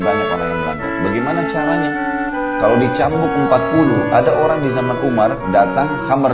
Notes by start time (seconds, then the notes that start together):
0.00 A3 A4 C#5 E5
0.36 B3 B4
0.77 C#4 E4 A4
1.15 A3 C#4
1.53 D4 F#5
1.93 C#4
2.30 B3 B4 G5
3.08 A#3 C#4 C#5 F#5
3.47 E5
3.82 B3 D4 D5
4.21 F#4 B4
4.61 E3 G4 C#5
4.97 E4
5.39 F#3 C#4 A#4
5.78 D4
5.97 E4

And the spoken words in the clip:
banyak orang yang melanggar. Bagaimana caranya? Kalau dicambuk 40, ada orang di zaman Umar datang hammer